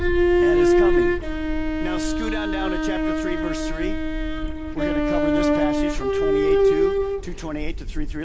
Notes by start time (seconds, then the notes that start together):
0.00 F4
1.20 D#4
4.76 D4
5.98 G4